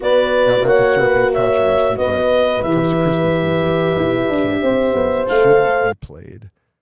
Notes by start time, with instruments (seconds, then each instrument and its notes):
0.00 tuba B3, viola F#4, horn B4, clarinet D5
0.63 tuba A#3, horn C#5, clarinet F#5
0.99 horn B4
1.33 horn C#5, clarinet E5
1.97 tuba B3, horn B4, clarinet D#5
2.62 tuba E3, viola G4, clarinet E5
3.96 tuba E4
4.29 tuba D4
4.61 tuba C4, horn C5
4.93 tuba B3
5.26 tuba A3, viola A4, clarinet F5